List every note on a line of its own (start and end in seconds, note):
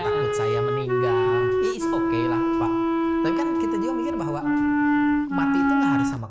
0.00 0.86 G#4
0.86 1.74 F#4
1.76 4.40 E4
4.40 5.27 D4
5.27 6.15 C#4